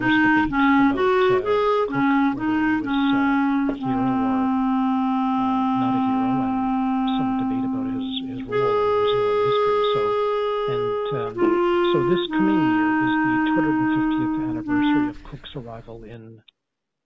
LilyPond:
\new Staff \with { instrumentName = "clarinet" } { \time 4/4 \tempo 4 = 127 dis'4 cis'4 fis'4 gis'4 | cis'4 dis'4 cis'2 | c'1~ | c'1~ |
c'2 gis'2~ | gis'1 | f'2 dis'2~ | dis'2. d'4 | }